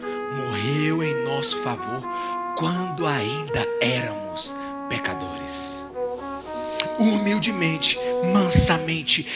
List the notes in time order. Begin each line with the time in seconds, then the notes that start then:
0.02 G#4
0.99 A#4
1.51 G#4
1.76 F#4
2.02 F4
2.74 F#4
2.98 G#4
3.47 A#4
3.95 D#4
4.44 C#4
5.93 B3
6.19 C#4
6.44 D#4
7.44 C#4
7.92 B3